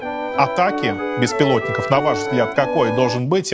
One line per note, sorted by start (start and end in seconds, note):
0.00 0.32 B3
0.00 0.32 D4
0.00 0.64 B4
0.00 0.65 G5
0.32 0.66 C#4
0.32 0.64 E4
0.64 1.28 D4
0.64 0.95 F#4
0.64 0.97 A4
0.64 1.30 F#5
0.97 1.27 G#4
0.97 1.29 B4
1.27 1.92 A3
1.27 1.59 A4
1.27 1.61 C#5
1.27 1.93 E5
1.60 1.92 G4
1.60 1.90 B4
1.90 2.23 D4
1.90 2.25 F#4
1.90 2.54 A4
1.90 2.55 F#5
2.23 2.55 C#4
2.23 2.57 E4
2.55 3.19 B3
2.55 3.19 D4
2.55 3.19 B4
2.55 3.19 G#5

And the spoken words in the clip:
атаки беспилотников, на ваш взгляд, какой должен быть?